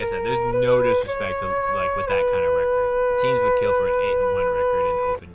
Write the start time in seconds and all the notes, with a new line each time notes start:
0.00 A#4
0.52 B4
1.06 C#5
2.07 B4